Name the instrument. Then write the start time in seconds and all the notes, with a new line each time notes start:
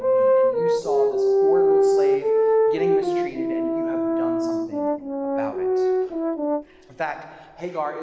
horn
0.00 C5
0.53 A#4
0.84 G#4
1.10 G4
2.21 A4
2.77 G4
3.02 F4
3.34 E4
4.70 D4
4.98 C#4
5.52 F#4
6.10 E4
6.37 D4